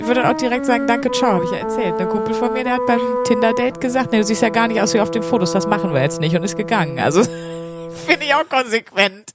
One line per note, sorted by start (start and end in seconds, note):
0.00 0.52 D#4
0.52 1.05 C#4
1.05 1.58 B3
1.58 2.63 A3
2.63 3.68 B3
3.69 8.42 E3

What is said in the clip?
Ich würde auch direkt sagen, danke, ciao, habe ich ja erzählt. Ein Kumpel von mir, der hat beim Tinder-Date gesagt, nee, du siehst ja gar nicht aus wie auf den Fotos, das machen wir jetzt nicht und ist gegangen. Also finde ich auch konsequent.